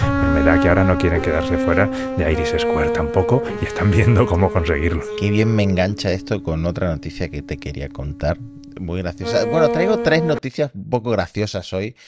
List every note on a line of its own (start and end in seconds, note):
0.00 1.15 C#4
1.17 2.32 C4
2.32 3.47 A#3
3.48 5.78 G#3
5.78 9.22 C#4
9.22 10.37 A#3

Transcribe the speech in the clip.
Pues me da que ahora no quieren quedarse fuera de Iris Square tampoco y están viendo cómo conseguirlo. Qué bien me engancha esto con otra noticia que te quería contar. Muy graciosa. Bueno, traigo tres noticias un poco graciosas hoy.